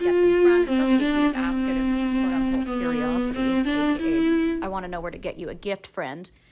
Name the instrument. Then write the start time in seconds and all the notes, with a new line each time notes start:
viola
0.00 F4
0.66 C4
0.99 D4
1.33 C4
2.66 B3
3.34 C4
3.64 D4
3.99 E4